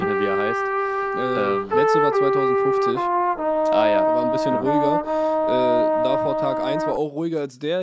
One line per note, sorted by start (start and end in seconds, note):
0.00 1.66 G4
1.70 2.11 A4
2.11 2.95 G4
2.95 3.37 F4
3.37 4.64 D#4
4.64 5.04 D4
5.04 6.94 D#4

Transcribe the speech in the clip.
nicht mehr, wie er heißt. äh, ähm, letzte war 2050. Ah ja. Der war ein bisschen Ja. ruhiger. Äh, davor Tag 1 war auch ruhiger als der.